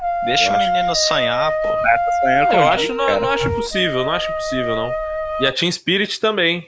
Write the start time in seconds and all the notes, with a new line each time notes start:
0.00 F5
0.92 D#5
1.84 F5
2.75 A#4
3.70 D#5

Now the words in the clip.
Deixa Eu o acho- menino sonhar, pô. Tá sonhando com eu acho, Dick, não, não acho impossível, não acho impossível, não. E a Team Spirit também.